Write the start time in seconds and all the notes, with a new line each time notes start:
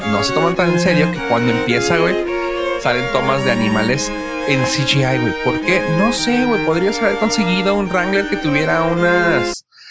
0.00 C#4 G#4 C#5 F5
0.26 F#4 F#5
0.55 F3 F4 C5 G#5
0.85 D#4
1.14 A#3 C#4 A#4 F#5
1.40 C4 D#4
1.67 C#4 F4 G#4 F5
1.95 C4 D#5
2.25 A#3 A#4 C#5
2.56 C5
2.80 A#4 C#5 F5
3.09 G#3
3.37 G3 D#4 A#5
3.92 G#3 C5 G#5
4.20 A#3
4.47 C4
4.77 C#4
5.05 D#4 A#4 G5
5.61 G#3 C5 G#5
6.17 D#3 A#4 G5
6.70 A#3 D4 F5
7.85 D#4 G5
8.14 D4
8.42 C4 C5
8.69 A#3
8.96 G#3 F4 F5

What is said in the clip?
no se toman tan en serio que cuando empieza, güey, salen tomas de animales en CGI, güey. ¿Por qué? No sé, güey. Podrías haber conseguido un Wrangler que tuviera unas